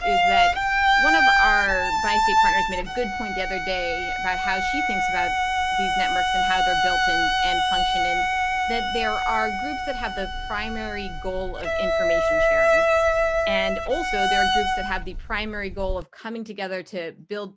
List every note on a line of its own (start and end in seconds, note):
0.00 0.55 F5
0.55 1.68 G5
1.68 2.81 A5
2.86 11.63 F#5
11.63 13.89 E5
13.89 15.02 F#5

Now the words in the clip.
is that one of our bi state partners made a good point the other day about how she thinks about these networks and how they're built and, and function, and that there are groups that have the primary goal of information sharing. And also, there are groups that have the primary goal of coming together to build